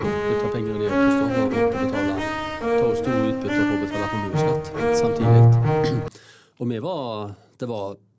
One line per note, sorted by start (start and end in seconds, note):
0.02 0.89 G#3
0.89 1.29 C#4
1.29 1.51 C4
1.52 1.72 A#3
1.72 1.93 C4
1.93 2.15 D4
2.18 2.61 D#4
2.61 3.04 A#3
3.04 3.47 C4
3.47 3.91 D4
3.91 4.33 D#4
4.33 4.76 D#3
4.79 5.22 A#3
5.22 5.64 A#2
5.64 6.07 D#3